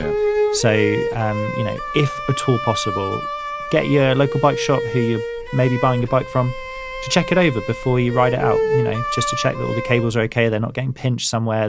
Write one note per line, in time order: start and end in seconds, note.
0.00 0.58 G#4
0.59 1.17 A#4
1.19 1.76 C5
1.76 3.77 D5
3.77 4.04 C5
4.04 5.46 A#4
5.46 6.04 B4
6.07 8.08 C5
8.08 8.37 A#4
8.38 8.93 A4
8.93 9.51 D5
9.53 10.11 C5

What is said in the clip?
Yeah. So um, you know if at all possible, get your local bike shop who you're maybe buying your bike from to check it over before you ride it out. You know just to check that all the cables are okay. They're not getting pinched somewhere.